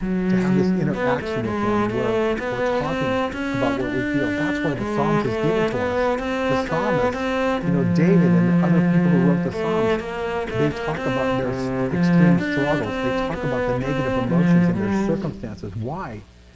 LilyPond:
\new Staff \with { instrumentName = "cello" } { \time 4/4 \tempo 4 = 126 fis2 b8 a8 gis4 | a4 b4 c'4 cis'4 | d'2 gis4 a4 | b4 c'4 b4 c'4 |
f1 | a4 ais4 a8 ais8 c'4 | c4 f4 d'4 c'4 | b4 c'4 f4 g4 | }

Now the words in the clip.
to have this interaction with him where we're talking about what we feel. That's why the Psalms is given to us. The psalmist, you know, David and the other people who wrote the Psalms, they talk about their extreme struggles. They talk about the negative emotions and their circumstances. Why?